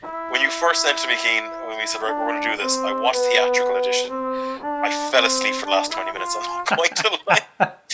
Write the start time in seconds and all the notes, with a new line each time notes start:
0.03 E4
2.05 D4
2.61 C4
3.11 B3
4.08 C4
4.62 D4
5.13 C4
5.63 D4
5.89 E4
6.15 F4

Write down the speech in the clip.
when you first sent to me Cian when we said right we're going to do this i watched theatrical edition. I fell asleep for the last 20 minutes. I'm not going to lie.